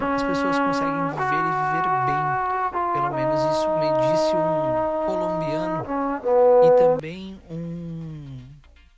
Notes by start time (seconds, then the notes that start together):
0.00 C#4
1.18 F#4
2.73 F4
3.11 D#4
5.84 C#4
6.22 B3